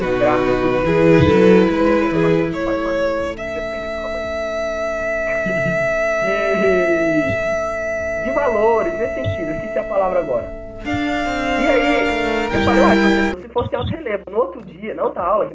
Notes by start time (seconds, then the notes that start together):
0.00 B2 D#4 F#4 B4
0.84 E3 E4 G#4
1.26 F#3 A4
1.68 G#3 B4
2.11 E3 G#4
2.50 A3 A4 C#5
3.34 C#4 E5
10.84 D4 F5
11.25 C4
11.66 A#3 A#4
12.09 A3
12.49 G3 E4 G5